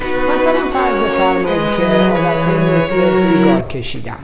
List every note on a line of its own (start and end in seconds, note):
0.00 0.71 B3
0.00 0.72 D#4
0.00 1.43 F#4
0.00 0.72 B4
0.73 1.47 A#3
0.73 1.45 C#4
0.73 1.45 C#5
1.43 1.78 G#3
1.43 2.89 G#4
1.43 2.88 B4
1.43 2.14 D#5
1.78 2.14 F#3
2.14 2.89 E3
2.14 3.58 C#5
2.89 3.60 F#3
2.89 3.23 F#4
2.89 3.60 A#4
3.23 3.59 E4